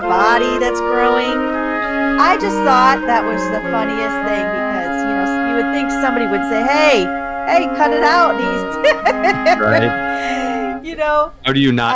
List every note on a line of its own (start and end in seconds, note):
0.00 0.61 A3
0.00 1.21 F4
0.00 0.61 C5
0.00 0.29 F5
0.29 0.59 D#5
0.62 1.21 A#3
0.62 1.52 A#4
0.62 1.20 D5
1.20 1.81 C4
1.20 1.80 D#4
1.20 2.38 D#5
1.52 2.40 G#4
1.80 2.25 C#4
1.80 2.40 C#4
2.27 3.61 D#4
2.38 3.00 G3
2.38 2.98 A#4
2.38 3.00 A#4
3.01 3.30 G#3
3.01 7.82 G#4
3.01 3.61 C5
3.30 3.60 F#3
3.61 3.90 F3
3.61 4.51 C#4
3.61 4.21 C#5
3.90 4.20 C#3
4.21 4.81 G#3
4.21 4.81 D#5
4.52 4.82 C4
4.82 6.63 C#3
4.82 9.02 C#4
4.82 8.42 F5
6.64 7.50 C#4
7.50 7.80 C4
7.81 8.11 A#3
7.81 9.02 A#4
8.11 8.39 G#3
8.39 8.69 F#3
8.39 9.60 D#5
8.69 8.99 D#3
9.01 9.61 G#3
9.01 9.63 C4
9.01 10.84 G#4
9.60 10.83 C#3
9.60 10.22 C#4
9.60 10.80 F5
10.22 10.82 C4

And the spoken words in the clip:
body that's growing. I just thought that was the funniest thing because, you know, you would think somebody would say, hey, hey, cut it out. He's, right? you know, How do you not